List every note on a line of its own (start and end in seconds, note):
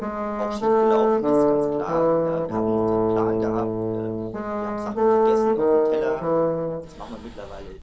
0.00 0.60 G#3
0.60 1.20 A3
1.20 1.82 D3
1.86 2.48 E3
2.48 4.33 A2
4.33 4.95 G#3
4.95 5.56 A3
5.56 6.18 D#3
6.20 6.82 E3